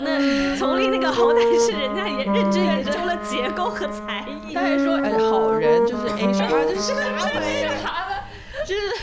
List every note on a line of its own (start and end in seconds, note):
0.00 0.56 C#4
0.59 1.14 C4
1.14 1.69 A#3
1.69 2.24 G#3
2.24 2.80 G3
2.84 4.52 G#3
4.53 5.09 C#4
5.09 5.61 A3
5.61 5.89 A#3
5.91 6.19 G#3
6.19 6.47 G3
6.47 6.73 D#3
6.73 7.29 G#3
7.33 7.89 G#2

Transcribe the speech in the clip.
那丛林那个好歹是人家也认真研究了结构和才艺。他还说，哎，好人就是 HR，就是啥 玩意儿？就是